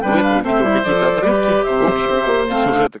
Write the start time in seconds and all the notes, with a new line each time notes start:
0.00 G3 D4 B4 G5
0.23 F5
0.43 A3 C4 C5 E5
0.62 G3 E4
0.83 F3 A4 D5
1.21 G3 G4 B4
1.63 C3 C5 E5
2.08 C4
2.26 A#3
2.48 A3 C4 F5
2.70 D4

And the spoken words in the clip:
До этого видел какие-то отрывки. Общего у меня сюжета